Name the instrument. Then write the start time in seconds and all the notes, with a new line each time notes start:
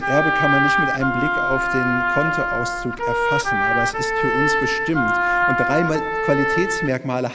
oboe
0.00 G4
1.00 F4
2.98 A#4
3.43 G4
3.93 A4
4.93 F4
5.92 A4